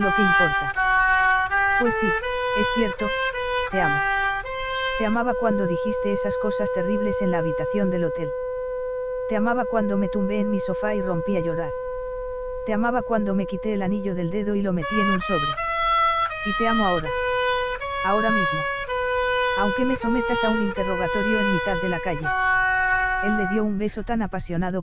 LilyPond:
\new Staff \with { instrumentName = "oboe" } { \time 4/4 \tempo 4 = 81 g'4 fis'4 g'8 a'8 b'4 | c''8 b'8 g'4 c''4 b'4~ | b'1~ | b'1~ |
b'1 | cis''8 dis''8 e''4 dis''4 b'4 | cis''4. b'4. ais'4 | b'2 fis'2 | }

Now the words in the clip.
lo que importa. Pues sí, es cierto, te amo. Te amaba cuando dijiste esas cosas terribles en la habitación del hotel. Te amaba cuando me tumbé en mi sofá y rompí a llorar. Te amaba cuando me quité el anillo del dedo y lo metí en un sobre. Y te amo ahora. Ahora mismo. Aunque me sometas a un interrogatorio en mitad de la calle. Él le dio un beso tan apasionado